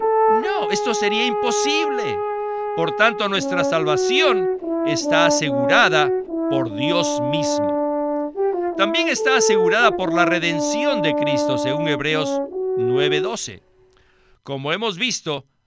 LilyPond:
\new Staff \with { instrumentName = "horn" } { \time 4/4 \tempo 4 = 144 a'4 gis'2.~ | gis'1 | cis'4 fis'2 e'4 | d'4 cis'4 fis'4 e'4 |
d'1 | g'8 f'8 e'4 a'4. g'16 f'16 | e'4 d'2.~ | d'4 cis'4 fis'2 | }